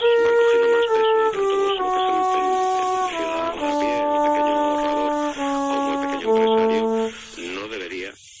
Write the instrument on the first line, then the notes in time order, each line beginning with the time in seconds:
trombone
0.00 A#4
0.88 A4
1.33 G4
1.78 F#4
3.11 E4
3.56 D4
5.35 C#4
6.22 A3